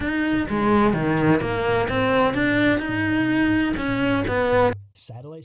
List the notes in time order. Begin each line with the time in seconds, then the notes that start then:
0.00 D#4
0.49 G#3
0.93 D#3
1.40 A#3
1.88 C4
2.33 D4
2.79 D#4
3.77 C#4
4.27 B3